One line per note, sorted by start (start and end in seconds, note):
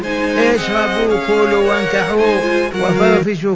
0.00 0.54 G#3
0.00 0.55 D#4
0.00 0.55 C5
0.00 0.54 G#5
0.54 1.09 C4
0.54 1.61 G#4
0.54 1.08 D#5
0.54 1.07 F#5
1.08 1.61 C#4
1.08 2.15 C#5
1.08 1.63 F5
1.61 2.15 A#3
1.61 2.15 A#4
1.61 2.17 F#5
2.17 2.71 G#3
2.17 2.41 D#4
2.17 2.70 C5
2.17 2.71 G#5
2.41 2.68 F4
2.71 3.23 F#3
2.71 3.23 F#4
2.71 3.23 A#4
2.71 2.95 F#5
2.95 3.22 F5